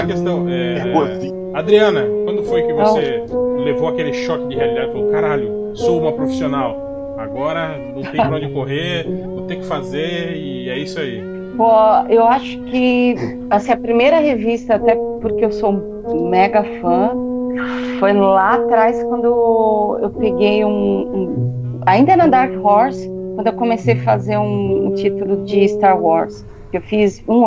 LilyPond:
\new Staff \with { instrumentName = "tuba" } { \time 4/4 \tempo 4 = 73 f4 fis4 gis4 ais4 | b4. ais8 gis4 ais8 c'8 | cis'2 cis4 fis4~ | fis2 b2~ |
b2 ais8 gis4 ais8~ | ais8 b2 ais4.~ | ais8 b4. b,4 fis4~ | fis4 b,4 g4 gis4 | }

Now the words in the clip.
dá- questão, é, é. Adriana, quando foi que você levou aquele choque de realidade e falou: caralho, sou uma profissional, agora não tem pra onde correr, vou ter que fazer e é isso aí. Pô, eu acho que assim, a primeira revista, até porque eu sou um mega fã, foi lá atrás quando eu peguei um, um- ainda na Dark Horse, quando eu comecei a fazer um, um título de Star Wars. Eu fiz um